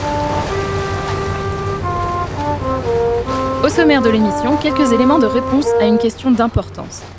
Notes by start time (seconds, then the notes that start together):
0.00 D4
0.48 G4
1.82 F4
2.36 D4
2.59 C4
2.82 A#3
3.23 C4
3.73 A#3
3.95 C4
4.18 D4
4.66 C4
5.62 A#3